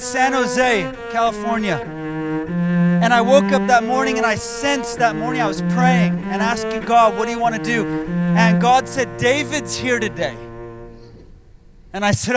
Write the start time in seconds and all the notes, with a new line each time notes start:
0.00 B3
0.65 C4
0.94 A#3
1.28 G#3
1.58 A#3
1.85 D#3
2.47 F3
3.12 G3
3.74 A3
4.35 A#3
4.98 D#3
5.56 F3
6.22 G3
6.50 A3
6.84 A#3
7.44 D#3
8.06 F3
8.67 A#2